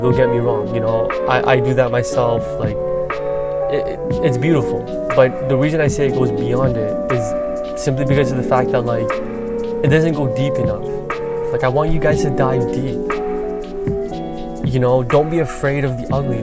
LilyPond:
\new Staff \with { instrumentName = "horn" } { \time 4/4 \tempo 4 = 136 ais'4 gis'8 cis''4 c''8 gis'4 | cis''2 c''4 cis''4~ | cis''4 b'4 ais'4 dis''4 | c''4 gis'2 d''4~ |
d''2 c''4 g'4 | c''4 ais'2 c''4~ | c''8 gis'8 ais'4. gis'8 g'4 | ais'4 gis'2 g'4 | }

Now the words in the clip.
Don't get me wrong. You know, I, I do that myself. Like, it, it, it's beautiful. But the reason I say it goes beyond it is simply because of the fact that like it doesn't go deep enough. Like I want you guys to dive deep. You know, don't be afraid of the ugly.